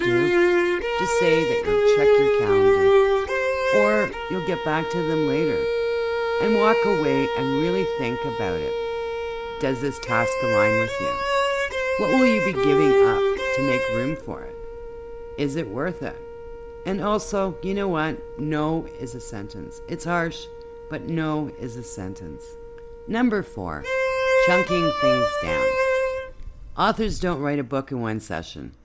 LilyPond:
\new Staff \with { instrumentName = "violin" } { \time 4/4 \tempo 4 = 73 f'4 ais'4 gis'4 g'4 | c''4 ais'2.~ | ais'1~ | ais'16 c''4 cis''4 c''4 g'8.~ |
g'16 c''4 ais'2~ ais'8.~ | ais'1~ | ais'1~ | ais'4 c''4 d''4 c''4 | }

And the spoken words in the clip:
do, just say that you'll check your calendar or you'll get back to them later and walk away and really think about it. Does this task align with you? What will you be giving up to make room for it? Is it worth it? And also, you know what? No is a sentence. It's harsh, but no is a sentence. Number four, chunking things down. Authors don't write a book in one session.